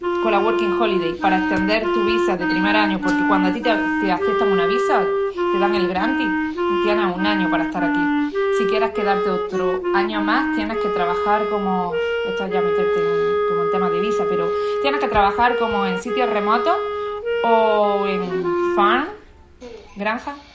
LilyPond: \new Staff \with { instrumentName = "clarinet" } { \time 4/4 \tempo 4 = 101 f'2 dis'4 f'4 | dis'4 d'4 dis'4 g'4~ | g'4 f'4 dis'4 f'4 | dis'4 d'4 g'4 gis'4 |
fis'8 f'8 dis'4 gis'2 | ais'4 gis'2.~ | gis'2 ais'4 gis'4~ | gis'4 ais'4 gis'8. fis'16 f'4 | }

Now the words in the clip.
con la Working Holiday, para extender tu visa de primer año, porque cuando a ti te, te aceptan una visa, te dan el grant y tienes un año para estar aquí. Si quieres quedarte otro año más, tienes que trabajar como, esto ya meterte en, como en tema de visa, pero tienes que trabajar como en sitios remotos o en farm, granja,